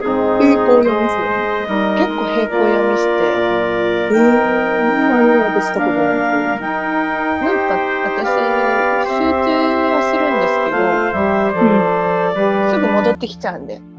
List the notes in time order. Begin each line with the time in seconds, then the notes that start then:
0.00 G#2 C4 D#4 G#4
0.84 G#3 G#4 C5 D#5
1.65 G3 D#4 A#4
2.08 G#3
2.47 A#3 F4 D5
3.33 A#2
4.11 D#3 D#4 G5
4.96 D#4
5.73 A#3 D4 F5
6.58 D#4 G5
7.41 G4 C5
8.23 B3 D5 F5
9.05 C4 C5 E5
10.29 B3
10.70 A3 F4 F5
11.12 G3 G4 E5
11.50 F3 A4 D5
12.34 G3 G4 B4
12.77 D4